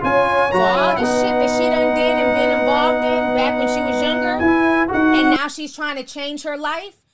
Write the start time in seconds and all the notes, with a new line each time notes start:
0.00 C#4 F4 C#5 G#5
0.51 F#3 F#4 A#5
0.76 E4 G#5
0.96 B3 D#4 B4 F#5
4.38 E4 G#5
4.88 D#4 F#4 F#5